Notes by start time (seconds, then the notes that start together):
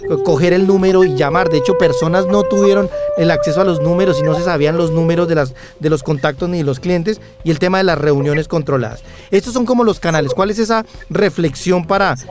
0.00 G4
0.41 F#4
1.24 B4
2.07 C5
2.91 D5
3.73 C5
4.57 B4
5.39 C5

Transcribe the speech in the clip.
coger el número y llamar. De hecho, personas no tuvieron el acceso a los números y no se sabían los números de, las, de los contactos ni de los clientes. Y el tema de las reuniones controladas. Estos son como los canales. ¿Cuál es esa reflexión para